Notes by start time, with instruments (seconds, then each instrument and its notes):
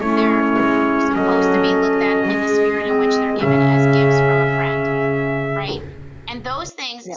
0.00 double bass A3, clarinet C#4, horn E4, trumpet C#5
0.58 double bass G#3
1.15 double bass F#3, horn A4, trumpet D#5
2.28 double bass G#3, horn G#4
2.84 clarinet C4
3.38 double bass C#3, clarinet C#4, trumpet E5